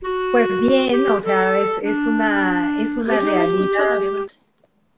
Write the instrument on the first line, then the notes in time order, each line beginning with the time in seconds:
clarinet
0.02 F#4
0.90 G4
1.23 A4
1.82 D4
3.06 G4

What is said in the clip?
Pues bien, o sea, es, es una, es una Ay, yo realidad. no escucho, Gaby, a ver.